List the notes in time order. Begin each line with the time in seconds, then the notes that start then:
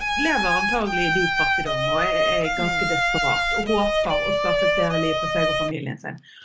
0.00 G#5
0.86 G5
1.65 D#5
2.44 F5
3.66 D#5
4.09 D5
4.89 D#5